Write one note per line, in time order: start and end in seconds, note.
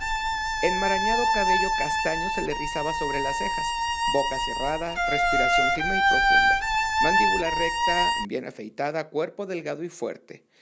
0.00 2.47 A5
2.50 4.95 A#5
4.95 5.78 F5
5.79 6.61 G5
6.61 7.43 A5
7.44 8.25 A#5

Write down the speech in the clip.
Enmarañado cabello castaño se le rizaba sobre las cejas, boca cerrada, respiración firme y profunda, mandíbula recta, bien afeitada, cuerpo delgado y fuerte,